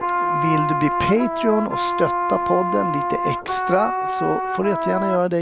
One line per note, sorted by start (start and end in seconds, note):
0.00 1.15 F4
1.15 1.70 E4
1.70 3.43 F4
3.47 4.62 F#4
4.62 5.19 E4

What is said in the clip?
Vill du bli Patreon och stötta podden lite extra så får du jättegärna göra det